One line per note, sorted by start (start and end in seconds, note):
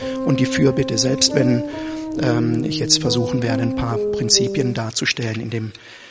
0.00 1.29 C4
1.29 1.72 D4
1.72 2.15 D#4
2.17 3.03 D#3
3.03 3.46 B3
3.46 3.89 C4
3.89 4.32 G#3
4.32 4.76 G3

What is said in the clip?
und die Fürbitte. Selbst wenn ähm, ich jetzt versuchen werde, ein paar Prinzipien darzustellen in dem